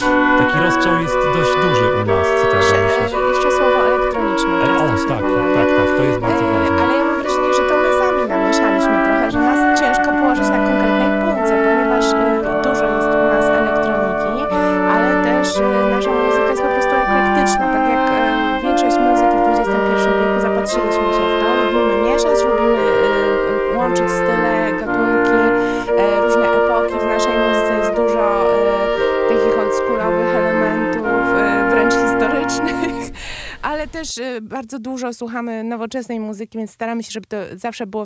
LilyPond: <<
  \new Staff \with { instrumentName = "flute" } { \time 4/4 \tempo 4 = 58 b'8 cis''8 d''4 e''4 d''4 | cis''4 b'4 cis''4 d''4 | e''4 fis''4 e''2 | d''1 |
g''2 f''4 dis''4~ | dis''4 d''4 c''2 | ais'4 d''4 dis''4 d''4 | c''2 ais'2 | }
  \new Staff \with { instrumentName = "oboe" } { \time 4/4 fis'4 b'4 cis''4 b'4 | ais'4 b'4 ais'4 b'4 | a'8 g'8 fis'4 b'4 a'8 e'8 | fis'2 a'4 b'8 c''8 |
d''4 c''4. ais'4. | c''4. ais'4. a'4 | f'4 ais'4 c''4 ais'4~ | ais'4 a'4 f'2 | }
  \new Staff \with { instrumentName = "clarinet" } { \time 4/4 d'8 e'8 fis'4 g'4 fis'4 | e'4 fis'4 e'4 fis'4 | e'4 d'2 cis'4 | a2 d'4 g'4~ |
g'8 f'8 dis'4 f'4 g'4 | f'4. g'16 gis'16 g'4 f'8 dis'8 | d'4 f'2. | g'4 f'8 dis'8 cis'2 | }
  \new Staff \with { instrumentName = "bassoon" } { \time 4/4 b,4 b4 ais4 b4 | cis'4 d'4 cis'4 b4 | cis'4 d'4 g4 a4 | d2 fis4 g8 a8 |
b8 g8 c'4 d'4 g4 | a4 ais4 dis4 f4 | ais,4 ais4 a4 ais4 | dis4 f4 ais,2 | }
>>